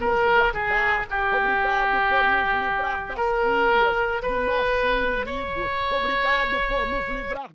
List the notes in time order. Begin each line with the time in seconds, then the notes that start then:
0.00 A#4
0.53 G#4
1.10 G4
3.16 A#4
4.22 B4
5.25 C#5